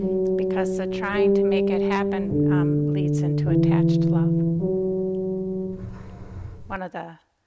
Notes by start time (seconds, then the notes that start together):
0.00 F#3
1.13 G3
2.30 D3
3.46 E3
4.59 F#3